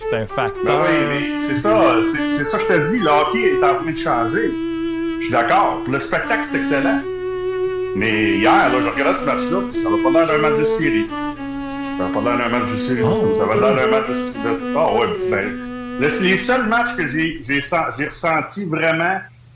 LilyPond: \new Staff \with { instrumentName = "viola" } { \time 4/4 \tempo 4 = 111 a'8 g'8 fis'8 e'8 d'4 e'4 | d'8 a'4 g'8 fis'4 e'4~ | e'2.~ e'8 d'8 | cis'4 fis'2 e'4 |
d'8 cis'8 b4 e'4 a4 | e'8 d'8 cis'2 b4 | a4 gis8 a8 b8 cis'8 b8 a16 gis16 | fis8 b2.~ b8 | }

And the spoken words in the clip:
C'est un facteur. Ben oui, c'est ça. C'est ça que je te dis. Le hockey est en train de changer. Je suis d'accord. Le spectacle, c'est excellent. Mais hier, là, je regardais ce match-là, puis ça va pas l'air d'un match de série. Ça va pas l'air d'un match de série du oh. tout. Ça va l'air d'un match de, Ah oh, ouais, ben... les seuls matchs que j'ai ressenti vraiment